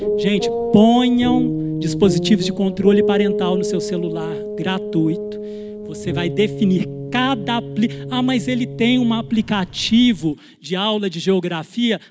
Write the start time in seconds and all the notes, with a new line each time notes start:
0.00 G#3
0.39 A#3
1.21 D#3
2.03 F3
2.39 F#3
2.83 G#3
6.06 C#3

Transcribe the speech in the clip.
Gente, ponham dispositivos de controle parental no seu celular, gratuito. Você vai definir cada. Apli... Ah, mas ele tem um aplicativo de aula de geografia.